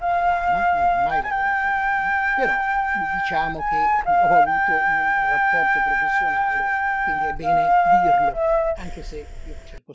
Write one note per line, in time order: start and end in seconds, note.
0.00 1.10 F5
1.10 1.21 G5
1.22 1.30 G#5
1.30 3.56 G5
3.57 4.02 G#5
4.05 4.45 F5
4.45 7.38 G5
7.42 8.32 F5
8.33 8.78 E5